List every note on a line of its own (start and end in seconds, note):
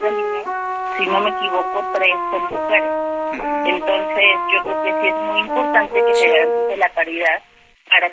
0.00 0.42 G#4
0.45 1.08 F#4
1.08 1.25 F4
1.25 2.09 F#4
2.09 2.51 F4
2.53 3.37 D#4
3.41 3.79 D4
3.79 4.21 D#4
4.22 4.65 F4
4.66 5.47 D#4
5.47 5.89 D4
5.90 6.75 A#3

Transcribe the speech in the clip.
del INE, si no me equivoco, tres son mujeres. Entonces, yo creo que sí es muy importante que se garantice la paridad para